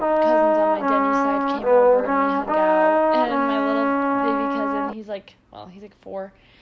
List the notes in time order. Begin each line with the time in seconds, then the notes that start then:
0.00 D#4
0.80 C#4
1.63 B3
2.04 C#4
2.48 D#4
3.28 C#4